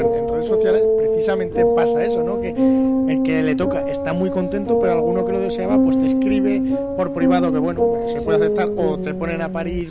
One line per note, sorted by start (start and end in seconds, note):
0.00 0.47 A#3
0.47 1.50 A3
1.54 2.56 A#3
2.56 3.59 C4
3.62 4.66 C#4
4.66 5.68 A#3
5.68 6.69 C4
6.69 7.19 C#4
7.19 7.71 C4
7.77 8.24 A#3
8.24 8.76 G#3
8.77 9.80 F#3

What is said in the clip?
en, en redes sociales, precisamente pasa eso, ¿no? Que el que le toca está muy contento, pero alguno que lo deseaba, pues te escribe por privado que, bueno, eh, se puede aceptar, o te ponen a parir